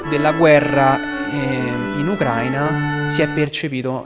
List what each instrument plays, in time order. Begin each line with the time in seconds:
0.00 double bass C#4, clarinet E4, oboe A4 E5
0.43 clarinet D4, double bass D4, oboe F#5
1.09 double bass C#4
1.32 double bass B3, oboe B4
1.55 double bass A3
1.71 double bass G3, oboe E5
2.18 double bass A3, clarinet C#4, oboe A4
2.60 double bass D3, clarinet D4, oboe F#5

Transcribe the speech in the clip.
della guerra eh, in Ucraina si è percepito